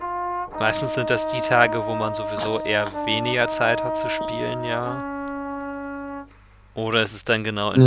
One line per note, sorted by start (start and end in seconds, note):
0.00 0.48 F4
0.54 2.92 D#4
2.92 3.38 D4
3.38 4.82 D#4
4.83 6.27 C#4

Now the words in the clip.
Meistens sind das die Tage, wo man sowieso eher weniger Zeit hat zu spielen, ja. Oder ist es dann genau in Ja.